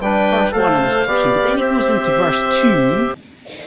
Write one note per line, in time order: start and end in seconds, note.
0.00 0.53 G3
0.00 0.51 D4
0.00 0.54 B4
0.00 0.52 G5
0.51 1.06 A3
0.51 1.04 A4
0.51 1.07 C5
0.51 1.58 F5
1.06 1.56 B3
1.06 3.14 G4
1.06 1.58 D5
1.56 3.14 C4
1.56 3.14 C5
1.56 3.14 E5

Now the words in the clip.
first one in this caption, but then he goes into verse 2